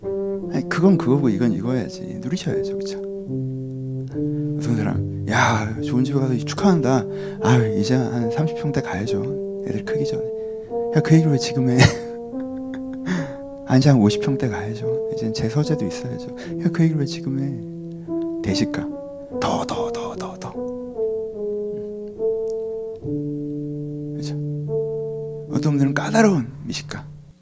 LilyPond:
\new Staff \with { instrumentName = "tuba" } { \time 4/4 \tempo 4 = 73 g8 f8 e4 fis4 g4 | c4 d4 g,4 d4 | g4 a4 ais4 g4 | a4 ais2 c'4 |
cis'4 gis4 a4 b4 | e2 e'8 d'8 cis'8 b8 | ais8 fis8 b8 a8 gis4 a4 | d2 a4 d4 | }